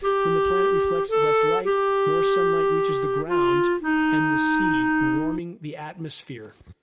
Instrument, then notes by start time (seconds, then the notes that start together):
clarinet
0.01 G4
1.08 A4
1.63 G4
3.26 F4
3.80 D#4